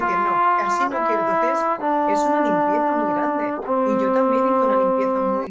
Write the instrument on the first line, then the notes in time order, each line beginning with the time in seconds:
trombone
0.00 F4
0.91 E4
1.79 D4
3.66 C4